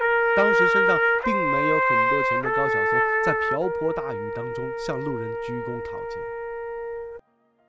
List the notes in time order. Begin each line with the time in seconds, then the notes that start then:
0.00 A#4
1.23 C5
2.44 A4
3.60 A#4